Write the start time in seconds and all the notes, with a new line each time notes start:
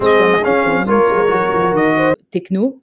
0.00 G#3 C4 G#4 D#5
0.44 C#4 F5
0.64 C4
0.87 A#3 F4 A#4 C#5
1.10 G#3
1.27 F#3 F#4
1.53 F3
1.72 D#3 D#5
1.97 C5